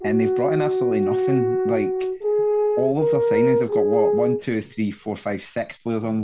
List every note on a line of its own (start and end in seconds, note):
0.00 2.20 F#4
2.20 2.94 G#4
2.98 3.68 A#4
3.68 4.42 G#4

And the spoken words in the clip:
and they've brought in absolutely nothing. Like all of their signings have got what one, two, three, four, five, six players on